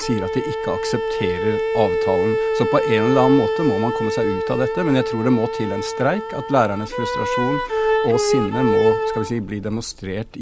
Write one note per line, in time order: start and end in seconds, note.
0.00 6.89 A4
6.91 7.68 B4
7.68 8.09 A4
8.11 8.50 G#4
8.50 9.31 A4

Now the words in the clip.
sier at de ikke aksepterer avtalen. Så på en eller annen måte må man komme seg ut av dette. Men jeg tror det må til en streik. At lærernes frustrasjon og sinne må skal vi si, bli demonstrert